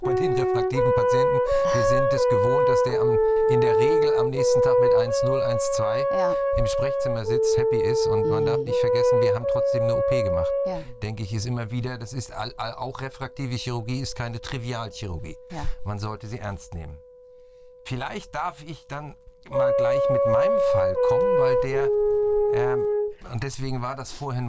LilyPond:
\new Staff \with { instrumentName = "horn" } { \time 4/4 \tempo 4 = 83 fis'4 b'4 cis''4 b'4 | a'2 b'4 cis''4~ | cis''2 a'2 | b'4 cis''2 b'4~ |
b'1~ | b'1~ | b'2. cis''4~ | cis''4 b'4 gis'2 | }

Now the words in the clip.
bei den refraktiven Patienten. Wir sind es gewohnt, dass der am, in der Regel am nächsten Tag mit 1,0, 1,2 Ja. im Sprechzimmer sitzt, happy ist. Und man darf nicht vergessen, wir haben trotzdem eine OP gemacht. Ja. Denke ich, ist immer wieder, das ist all, all, auch refraktive Chirurgie, ist keine Trivialchirurgie. Man sollte sie ernst nehmen. Vielleicht darf ich dann mal gleich mit meinem Fall kommen, weil der, ähm, und deswegen war das vorhin